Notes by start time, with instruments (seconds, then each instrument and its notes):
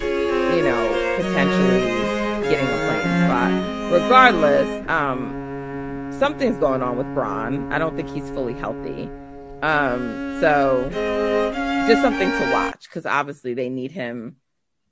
0.00 cello C#4, viola F4, violin G#4 C#5
0.28 cello C4
0.60 cello A#3, violin A#4
0.91 violin C5
1.19 cello F#3, viola A#4, violin C#5 D#5
1.80 cello G#3, viola G#4, violin C5
2.42 cello C#3, violin C#5 F5
2.72 cello D#3
3.02 cello F3, viola C#4, violin G#4
3.32 cello F#3, violin D#5
3.62 cello G#3, viola C4
4.83 cello C#3, viola C#4, violin F5
9.70 cello C#4
10.91 viola G#3, cello C4, violin D#5
11.52 cello C#4, viola C#4, violin F5
12.11 cello A#3, violin A#4 G5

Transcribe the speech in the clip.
you know, potentially getting a playing spot. Regardless, um, something's going on with Bron. I don't think he's fully healthy. Um, so just something to watch because obviously they need him